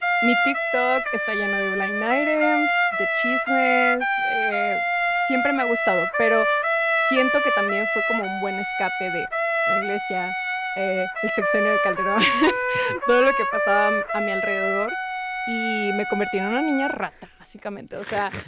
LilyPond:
\new Staff \with { instrumentName = "trumpet" } { \time 4/4 \tempo 4 = 113 f''4 e''4 d''2 | e''8 f''4 e''4 f''4 g''8~ | g''8 f''2 e''4 d''8~ | d''8 e''4 d''4 e''4 fis''8~ |
fis''4. e''4 fis''4.~ | fis''4 e''8 d''4 cis''4 b'8~ | b'8 cis''4 d''4 e''4. | fis''1 | }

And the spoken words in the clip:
Mi TikTok está lleno de blind items, de chismes, eh, siempre me ha gustado, pero siento que también fue como un buen escape de la iglesia, eh, el sexenio de Calderón, todo lo que pasaba a- a mi alrededor y me convertí en una niña rata, básicamente. O sea,